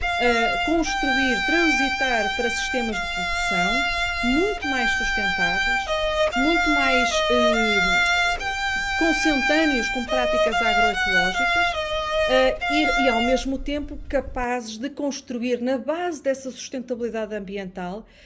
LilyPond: \new Staff \with { instrumentName = "violin" } { \time 4/4 \tempo 4 = 143 f''2 g''2~ | g''2. f''4~ | f''2. g''4~ | g''2 dis''4 f''4~ |
f''4 dis''4 f''2 | g''1 | dis''4 f''4 fis''4 f''4 | dis''2 f''2 | }